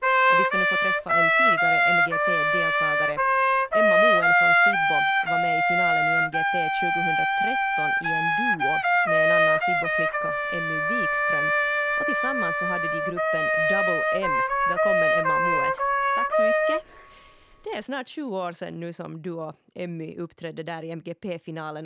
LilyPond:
\new Staff \with { instrumentName = "trumpet" } { \time 4/4 \tempo 4 = 114 c''4 d''4 e''4 f''4 | d''2 c''4 dis''4 | f''4 g''4 f''2 | g''2.~ g''16 gis''8.~ |
gis''16 g''8 f''8 dis''4 f''8 dis''8 d''8.~ | d''1~ | d''4 dis''2 c''8 cis''8 | dis''4 c''4 cis''4 dis''4 | }